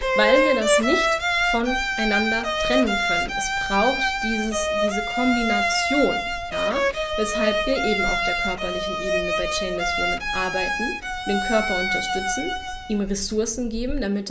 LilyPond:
\new Staff \with { instrumentName = "violin" } { \time 4/4 \tempo 4 = 147 c''4. d''8 e''4 f''4 | g''2 dis''4 f''4 | g''2. dis''4 | f''1 |
dis''8 cis''8 dis''2 f''4~ | f''4 dis''2. | f''4 gis''2 fis''4~ | fis''1 | }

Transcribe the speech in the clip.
weil wir das nicht voneinander trennen können. Es braucht dieses, diese Kombination, ja, weshalb wir eben auf der körperlichen Ebene bei Chainless Woman arbeiten, den Körper unterstützen, ihm Ressourcen geben, damit